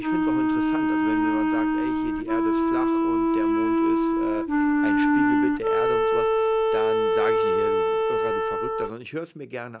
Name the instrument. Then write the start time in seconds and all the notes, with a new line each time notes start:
clarinet
0.00 D#4
2.25 E4
4.47 D4
5.60 A4